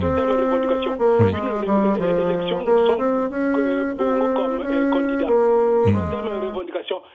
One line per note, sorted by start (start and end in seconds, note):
0.00 0.98 C4
0.98 1.31 A#3
1.31 1.64 G#3
1.66 1.98 G3
1.98 2.63 F3
2.65 2.97 A#3
2.97 3.30 C4
3.30 3.96 C#4
3.97 4.61 C4
4.61 5.26 C#4
5.26 5.91 A#3
5.91 6.57 G#3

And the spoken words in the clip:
Deuxième revendication. Une euh, élection sans Bongo comme candidat. Hmm. Troisième revendication.